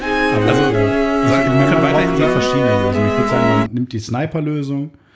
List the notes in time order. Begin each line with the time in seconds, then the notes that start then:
0.00 C4 D#4 G#4 G#5
0.41 F#5
0.73 C#4 E5
1.45 A#3 F#4
2.19 B3 D#5
2.92 G#3 G#4 E5
3.28 C#4 A#4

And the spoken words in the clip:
Aber Also, äh, ich, sag- wir man, man braucht eh sagen- verschiedene Lösungen. Ich würde sagen, man nimmt die Sniper-Lösung,